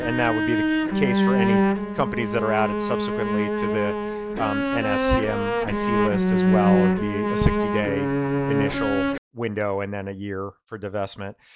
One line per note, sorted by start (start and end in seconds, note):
0.00 0.87 D#4
0.91 1.75 G3
1.75 4.36 G#3
4.39 4.81 C#4
4.81 5.23 C4
5.23 5.67 A#3
5.70 6.10 G#3
6.10 6.96 F#3
6.96 7.83 G#3
7.85 8.72 C#3
8.72 9.16 C#4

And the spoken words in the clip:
And that would be the case for any companies that are added subsequently to the um, NSCMIC list as well. It would be a 60 day initial window and then a year for divestment.